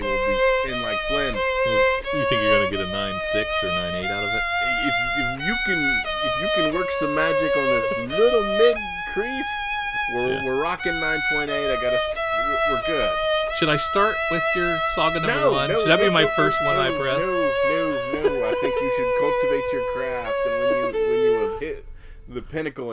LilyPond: \new Staff \with { instrumentName = "violin" } { \time 4/4 \tempo 4 = 89 c''4 dis''4 c''4 cis''4 | dis''2 f''2 | fis''4 dis''4 cis''2 | dis''4 gis''2. |
fis''4 dis''4 e''4 dis''4 | e''2. dis''4 | e''4 cis''2 b'4~ | b'2 cis''4 a'4 | }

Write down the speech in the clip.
we'll be in like Flynn. Well, You think you're going to get a 9 6 or 9 8 out of it? If, if you can if you can work some magic on this little mid crease, we're Yeah. we're rocking nine point eight. I got to we're we're good. Should I start with your Saga number no, one? no, Should that no, be my first one I press? No, no, no. I think you should cultivate your craft, and when you when you have hit the pinnacle